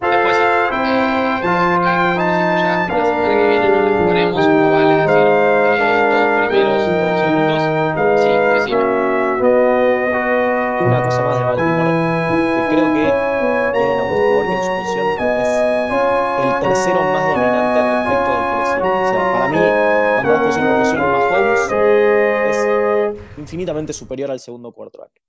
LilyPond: <<
  \new Staff \with { instrumentName = "trumpet" } { \time 4/4 \tempo 4 = 83 f''4 g''4 a''8 g''8 a''4 | f''2 g''4 f''4~ | f''4 g''2 f''4 | e''4 dis''2. |
gis''2. ais''4~ | ais''4 gis''2 ais''4 | gis''2 ais''4 gis''4 | fis''4 f''4 dis''2 | }
  \new Staff \with { instrumentName = "horn" } { \time 4/4 c''1 | ais'4 gis'4 g'4 c''4 | ais'2. b'4 | fis'2 b'2~ |
b'2 cis''4. b'8 | cis''8 ais'8 dis''4 cis''2 | dis''4 cis''2 c''4 | ais'4 gis'8 ais'8 c''2 | }
  \new Staff \with { instrumentName = "trombone" } { \time 4/4 a'4 e'4 f'4 dis'4 | d'2 dis'2 | d'4 dis'2. | cis'4 b4 fis'2 |
e'2. fis'4~ | fis'2 f'4 fis'4~ | fis'4 f'4 fis'8 f'8 dis'4 | cis'8 dis'8 f'8 g'8 gis'2 | }
  \new Staff \with { instrumentName = "tuba" } { \time 4/4 f'4 c'4 f2 | ais8 gis8 g8 f8 dis4 gis4~ | gis4 g8 f8 dis4 gis4 | ais4 b2 b,4 |
e4 e'8 dis'8 cis'8 b8 ais8 gis8 | fis4 b4 cis'4 fis4 | b4 cis'4 fis4 gis4 | ais8 c'8 cis'4 gis2 | }
>>